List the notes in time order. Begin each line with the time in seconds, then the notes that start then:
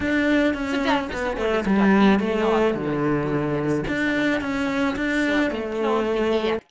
0.00 D4
0.54 C#4
1.12 B3
1.37 A3
1.65 G3
2.19 A3
2.74 D3
3.87 D4
4.40 C#4
4.96 D4
5.50 A3